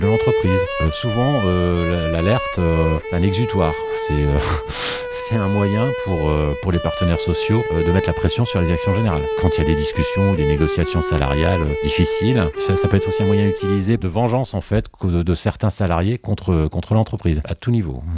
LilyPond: \new Staff \with { instrumentName = "violin" } { \time 4/4 \tempo 4 = 139 a'4 b'8 cis''8 d''2 | cis''8 d''8 cis''4 b'4 a'4~ | a'2. b'4~ | b'2.~ b'8 d''8~ |
d''8 a'2. b'8~ | b'4 a'2 b'4 | a'8 g'8 fis'4 b'4 a'4~ | a'4 g'4 a'4. g'8 | }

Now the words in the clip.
de l'entreprise. Euh, souvent, euh, l'alerte, c'est un exutoire. C'est un moyen pour, les partenaires sociaux de mettre la pression sur la direction générale. Quand il y a des discussions ou des négociations salariales difficiles, ça, peut être aussi un moyen utilisé de vengeance, en fait, de, certains salariés contre, l'entreprise, à tout niveau.